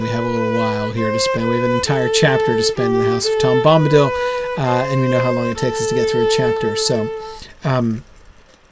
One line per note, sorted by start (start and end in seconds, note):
0.00 0.92 B4
0.96 1.38 C5
1.38 1.85 B4
1.85 2.76 A4
2.76 3.22 G4
3.23 3.67 A4
3.67 4.59 B4
4.64 5.54 C5
5.54 7.39 A4